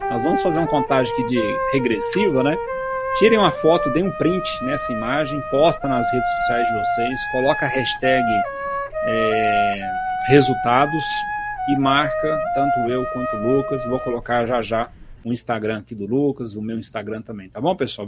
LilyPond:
\new Staff \with { instrumentName = "flute" } { \time 4/4 \tempo 4 = 135 g'4. a'8 ais'4 c''4 | ais'2 c''2 | d''4 dis''2.~ | dis''4 f''2. |
gis''2 f''4 cis''4 | dis''4 f''4 fis''2 | gis''2 fis''8 f''8 dis''4 | f''4 dis''2. | }